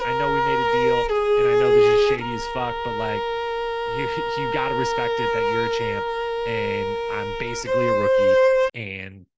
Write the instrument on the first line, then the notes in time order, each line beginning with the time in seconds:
violin
0.00 A#4
1.09 G#4
2.19 A#4
7.66 C5